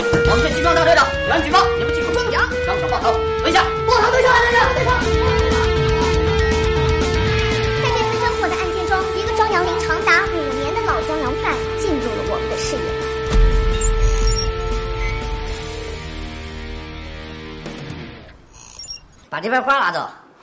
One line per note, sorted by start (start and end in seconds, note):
0.01 0.50 A#4
0.50 1.00 B4
1.00 1.49 C#5
1.49 2.49 A#4
2.50 3.00 B4
3.01 4.47 A4
4.47 4.97 B4
5.01 16.01 A4